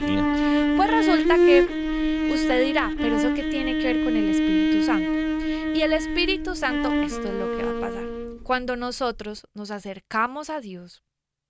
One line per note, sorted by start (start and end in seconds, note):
0.00 0.84 D4
0.84 1.24 D#4
1.24 1.67 F4
1.68 2.96 D#4
2.97 3.38 D4
3.38 6.68 D#4
6.68 7.10 D4
7.10 8.38 A#3